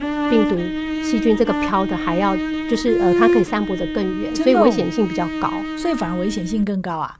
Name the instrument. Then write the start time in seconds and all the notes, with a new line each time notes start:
viola
0.00 D4
0.57 D#4
1.44 D4
1.72 D#4
2.87 F4
3.46 D#4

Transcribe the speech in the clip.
病毒细菌这个飘的还要。就是呃，它可以散播的更远，所以危险性比较高，所以反而危险性更高啊。